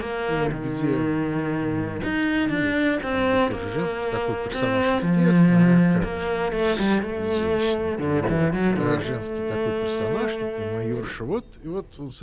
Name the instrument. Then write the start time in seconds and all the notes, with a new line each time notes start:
cello
0.00 A#3
0.51 D#3
2.03 D#4
2.49 D4
3.02 C4
3.51 A#3
4.53 C4
5.02 F3
6.03 A#3
6.52 A3
6.78 G3
7.02 A3
7.98 D3
8.29 E3
8.53 F#3
8.76 D3
9.03 A3